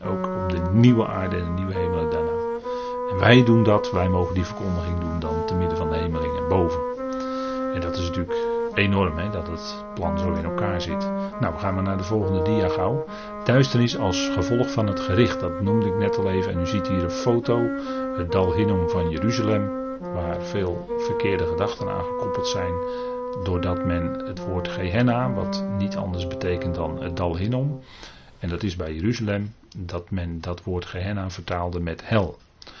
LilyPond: \new Staff \with { instrumentName = "bassoon" } { \time 4/4 \tempo 4 = 69 fis4 gis4 ais4 b4~ | b4 gis4 a4 b4 | c'4. ais8 gis4. g8 | f8 g8 gis4 dis4 gis4 |
cis'4 c'4 ais4 c'4 | cis'8 c'8 ais4 c'4 f4 | ais4 b2 c'4 | f4 g4 c2 | }